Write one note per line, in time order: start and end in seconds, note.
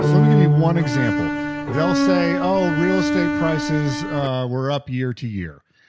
0.00 0.82 D3
0.82 1.68 D4
1.71 2.53 C#4
2.53 4.25 D4